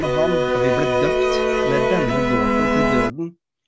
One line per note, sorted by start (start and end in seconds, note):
0.00 1.05 B3
0.00 2.07 F#4
0.00 3.10 B4
0.00 2.07 D#5
1.05 2.08 A3
2.07 3.10 G#3
2.07 3.10 B3
2.07 3.10 E5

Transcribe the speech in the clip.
med han da vi ble døpt med denne dåpen til døden